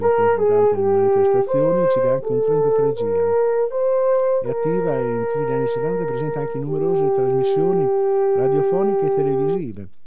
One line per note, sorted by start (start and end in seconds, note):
0.01 0.38 A#4
0.38 0.74 G#4
0.74 1.47 G4
1.47 2.21 C5
2.22 2.96 A4
2.96 3.70 A#4
3.70 4.44 C5
4.44 6.67 A#4
6.67 9.61 G4